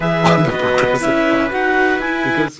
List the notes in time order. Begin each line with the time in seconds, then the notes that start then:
0.00 E3 G#4 B4 E5
0.48 B3 F#4 D#5
0.99 C#4 E4 E5
1.50 D#4 F#4 F#5
1.98 E4 G#5